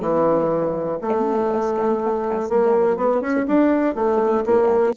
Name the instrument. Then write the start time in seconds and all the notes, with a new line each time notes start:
bassoon
0.00 E3
1.01 A3
2.49 A#3
2.96 B3
3.21 C#4
3.47 D4
3.95 A3
4.45 A#3